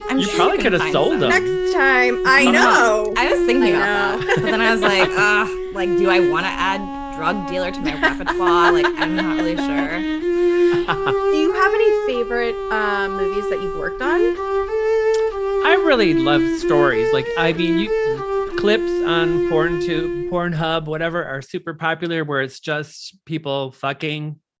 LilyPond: \new Staff \with { instrumentName = "viola" } { \time 4/4 \tempo 4 = 94 gis'4 fis'2.~ | fis'4 f'4 fis'2~ | fis'4 f'4 cis'2~ | cis'4 f'4 dis'4 cis'8 dis'8 |
f'4 g'4 gis'4 g'4~ | g'2 f'8 g'8 a'4 | g'4 e'4 f'8 a'8 ais'8 e'8 | a'8 g'8 f'2. | }